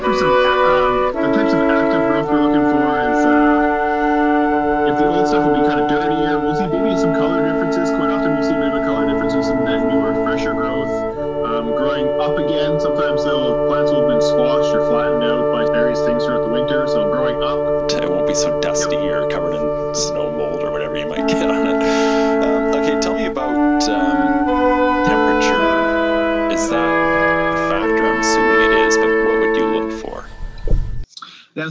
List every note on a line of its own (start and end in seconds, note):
0.00 1.12 B3
0.00 1.11 F#4
0.00 1.12 B4
0.00 1.11 D5
1.12 2.24 C#4
1.12 2.24 E4
1.12 24.45 A4
1.12 2.23 E5
2.23 6.69 D4
2.23 4.48 D4
2.23 6.67 F#5
4.49 6.69 D3
6.69 8.91 A3
6.69 11.10 C#4
6.69 11.13 E5
8.91 11.13 A2
11.10 21.13 D3
11.10 21.10 F#4
11.10 21.12 D5
21.12 23.35 A3
21.12 23.35 C#4
21.12 23.34 E5
23.34 25.57 D4
23.34 23.90 D4
23.34 25.57 F#5
23.90 24.45 C#4
24.45 25.00 B3
24.45 26.69 B4
25.04 25.56 A3
25.56 26.67 G#3
25.56 30.01 E4
25.56 26.68 E5
26.68 27.80 E3
26.68 27.81 G#4
26.68 27.78 D5
27.78 30.04 A3
27.78 30.03 A4
27.78 30.00 C#5